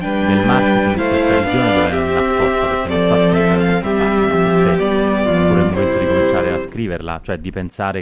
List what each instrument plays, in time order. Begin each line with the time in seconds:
0.00 cello G3, viola D4, violin B4 G5
0.94 cello A3, viola E4, violin C5 F5
1.43 cello B3, viola D4, violin D5
1.90 viola C4, cello C4, violin G4 E5
2.89 cello F3, violin A4 D5
3.33 violin E5
3.59 violin F5
3.82 cello G3, violin G4 E5
4.31 cello F3
4.78 cello G3, viola B3, violin D5
5.24 cello F2, violin F4
5.71 cello C3, viola G3, violin E4 C5